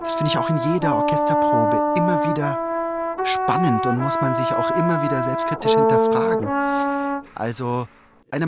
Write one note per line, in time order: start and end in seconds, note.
0.00 0.80 E4
0.80 2.39 D4
2.39 3.17 E4
3.17 3.97 F#4
3.99 5.58 E4
5.62 6.42 A3
6.43 7.23 C#4